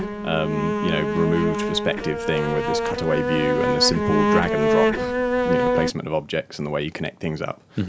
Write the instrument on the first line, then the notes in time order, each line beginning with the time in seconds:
cello
0.00 G#3
1.99 A#3
2.95 B3
3.94 G#3
4.44 A3
4.95 B3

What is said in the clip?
Um, you know, removed perspective thing with this cutaway view and the simple drag and drop, you know, placement of objects and the way you connect things up.